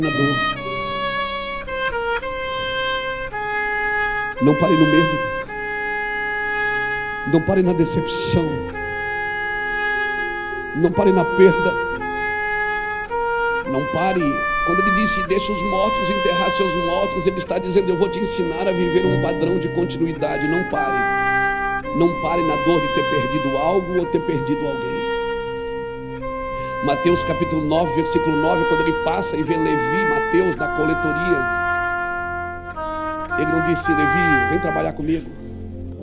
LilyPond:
\new Staff \with { instrumentName = "oboe" } { \time 4/4 \tempo 4 = 55 dis''8 cis''4 c''16 ais'16 c''4 gis'4 | c''4 gis'2 ais'4 | gis'2 ais'4 gis'4 | ais'8 c''8 d''4 c''2 |
ais'2~ ais'8 gis'8 g'4 | c''2 ais'2 | c''4. ais'4. a'4 | f'2 dis'8 f'8 g'4 | }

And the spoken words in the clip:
na dor, não pare no medo, não pare na decepção, não pare na perda. Não pare. Quando ele disse, deixa os mortos enterrar seus mortos, ele está dizendo, eu vou te ensinar a viver um padrão de continuidade. Não pare. Não pare na dor de ter perdido algo ou ter perdido alguém. Mateus capítulo 9, versículo 9, quando ele passa e vê Levi, Mateus na coletoria, ele não disse, Levi, vem trabalhar comigo.